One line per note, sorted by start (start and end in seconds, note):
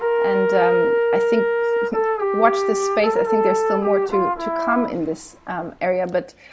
0.00 1.91 A#4
1.93 2.19 A4
2.19 3.00 G4
3.01 3.14 A4
3.14 3.27 A#4
3.27 3.82 A4
3.82 4.09 G4
4.11 4.37 F4
4.37 4.92 E4